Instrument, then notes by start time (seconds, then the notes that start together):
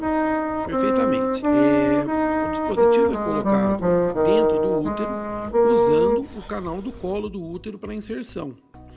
bassoon
0.00 D#4
0.71 C4
1.42 D4
2.06 D#4
2.75 A#3
3.12 G#3
3.43 G3
3.81 F3
4.13 D#3
4.83 G#3
5.52 A#3